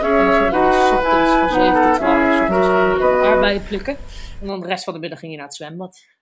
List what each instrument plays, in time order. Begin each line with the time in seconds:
0.00 bassoon C#4, clarinet G#4, oboe C#5, flute E5
0.50 bassoon D#4, clarinet F#4, oboe B4, flute F#5
1.01 clarinet E4, bassoon E4, flute G#5
1.47 bassoon B3, clarinet D#4, flute F#5
1.74 oboe A4
1.97 bassoon C#4, clarinet E4, oboe G#4, flute E5
2.47 bassoon F#3, clarinet F#4, oboe A#4
2.99 bassoon B3, oboe B4, flute D#5